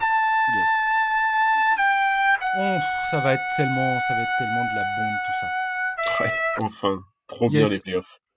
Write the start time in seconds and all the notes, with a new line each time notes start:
0.00 A5
1.77 G5
2.40 F#5
5.97 E5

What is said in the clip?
Quoi. Yes. Oh, ça va être tellement, ça va être tellement de la bombe tout ça. Ouais, enfin, trop bien les playoffs.